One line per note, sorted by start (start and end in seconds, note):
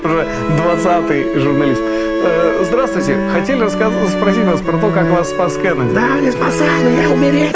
0.00 1.17 G#3
0.00 3.46 E4
0.00 1.16 B4
0.00 1.17 E5
1.16 2.90 A3
1.16 6.34 A4
1.16 3.46 C#5
2.90 3.48 G3
3.46 4.64 F#3
3.46 4.64 D4
3.46 4.61 D5
4.62 5.20 E3
4.62 5.22 E4
4.62 5.78 C#5
5.20 6.35 D3
5.20 6.37 F#4
5.79 7.52 B4
6.34 7.52 E3
6.34 7.23 E4
6.34 7.50 G#4
7.23 7.52 D4